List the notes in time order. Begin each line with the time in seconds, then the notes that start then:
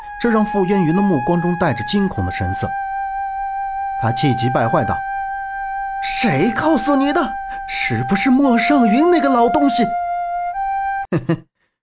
0.00 G#5
2.09 G5
8.42 F5
10.53 G5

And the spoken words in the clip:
这让傅渊云的目光中带着惊恐的神色。他气急败坏道：“谁告诉你的？是不是莫尚云那个老东西？”嘿嘿。